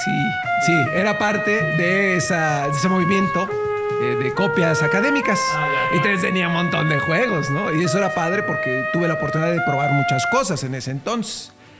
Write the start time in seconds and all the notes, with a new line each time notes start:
0.00 F#5
0.45 F5
0.86 D#5
2.60 C#5
3.48 G#4
4.35 A#4
5.22 C5
6.09 C#5
7.83 D#5
9.56 F5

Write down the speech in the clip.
sí, sí, era parte de, esa, de ese movimiento eh, de copias académicas. y entonces tenía un montón de juegos, ¿no? Y eso era padre porque tuve la oportunidad de probar muchas cosas en ese entonces.